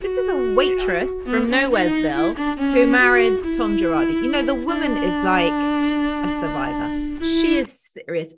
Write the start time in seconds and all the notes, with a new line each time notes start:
0.01 F#4
1.26 B3
1.50 C#4
1.71 D#4
2.14 E4
2.37 D4
2.57 C#4
2.98 F#4
3.43 E4
4.67 D4
7.21 E4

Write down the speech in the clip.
This is a waitress from Nowheresville who married Tom Girardi. You know, the woman is like a survivor. She is serious.